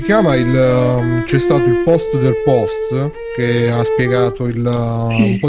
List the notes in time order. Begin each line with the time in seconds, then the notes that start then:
0.00 E4
0.64 D4
0.99 E4
1.28 F4
1.88 A4
3.13 A#4
3.73 A4
4.04 G4